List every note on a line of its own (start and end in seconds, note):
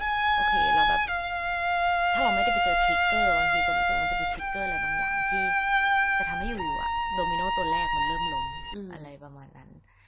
0.00 1.08 G#5
1.08 4.35 F5
4.38 6.57 G5
6.57 8.74 A#5